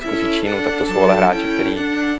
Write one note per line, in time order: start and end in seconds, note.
0.00 0.46 C#4
0.00 0.45 E4
0.00 2.18 A4
0.00 0.43 E5
0.45 1.31 D4
0.45 0.88 D4
0.45 0.87 F#5
0.87 1.30 F#3
0.87 1.30 A5
1.30 1.74 C#4
1.30 1.75 E4
1.30 1.75 G5
1.75 2.18 D4
1.75 2.18 F#5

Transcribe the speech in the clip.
zkusit Čínu, tak to jsou ale hráči, kteří